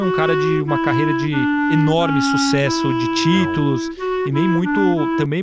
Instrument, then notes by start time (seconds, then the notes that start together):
clarinet
0.00 F#4
0.64 E4
1.29 D4
1.96 C#4
2.63 E4
3.97 F#4
4.30 E4
4.62 D4
4.95 E4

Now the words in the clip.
um cara de uma carreira de enorme sucesso, de títulos, e nem muito, também